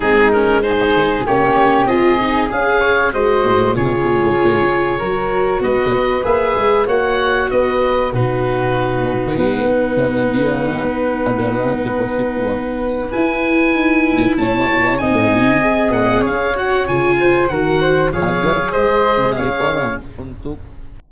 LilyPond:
<<
  \new Staff \with { instrumentName = "oboe" } { \time 4/4 \tempo 4 = 96 gis'8 ais'8 c''4 cis''4 dis''4 | f''4 dis''4 cis''2~ | cis''4 dis''4 e''4 fis''4 | dis''4 b'2 fis''4~ |
fis''1~ | fis''4 gis''2 a''4 | gis''4. fis''8 f''8 fis''8 gis''4 | fis''4 f''4 dis''4 f''4 | }
  \new Staff \with { instrumentName = "flute" } { \time 4/4 dis'4 gis'4 g'4 gis'4~ | gis'8 cis''8 c''4 gis'2 | ais'4 b'2 cis''4 | b'4 fis'2 b'4~ |
b'1~ | b'2. cis''4 | dis''2 cis''4. c''8 | ais'8 c''8 cis''4 c''4 cis''4 | }
  \new Staff \with { instrumentName = "viola" } { \time 4/4 c'8 cis'8 dis'4 cis'4 f'8 dis'8 | gis'4 fis'4 f'2 | fis'2 gis'4 fis'4~ | fis'4 dis'2.~ |
dis'1~ | dis'4 e'2. | dis'4 gis'4. fis'8 f'4 | fis'4 gis'2. | }
  \new Staff \with { instrumentName = "tuba" } { \time 4/4 gis2 ais4 c'4 | cis'4 gis4 cis2 | fis4 b4 ais8 gis8 ais4 | b4 b,2 b4~ |
b1~ | b4 e'4 dis'4 cis'4 | c'2 cis'4 cis4 | dis4 f8 fis8 gis4 cis'4 | }
>>